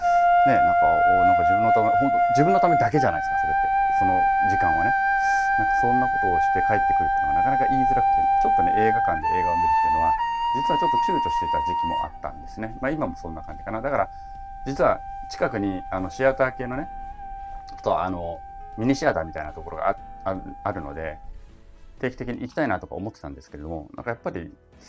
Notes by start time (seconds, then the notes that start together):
0.00 F5
2.93 G5
9.22 A5
10.17 A#5
12.07 G5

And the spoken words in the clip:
ね、なんか、おなんか自分のため、本当自分のためだけじゃないですか、それって。その時間はね。なんかそんなことをして帰ってくるっていうのがなかなか言いづらくて、ちょっとね、映画館で映画を見るっていうのは、実はちょっと躊躇していた時期もあったんですね。まあ今もそんな感じかな。だから、実は近くに、あの、シアター系のね、と、あの、ミニシアターみたいなところがあああるので、定期的に行きたいなとか思ってたんですけれども、なんかやっぱり、